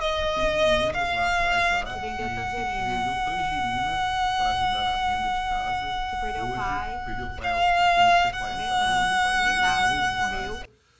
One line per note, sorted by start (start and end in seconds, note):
0.00 0.92 D#5
0.93 1.85 F5
1.85 7.38 F#5
7.43 8.32 F5
8.32 10.63 F#5